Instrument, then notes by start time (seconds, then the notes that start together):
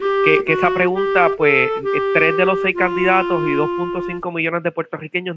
clarinet
0.00 G4
0.44 F#4
0.92 G4
1.37 A4
1.82 G4
2.72 F4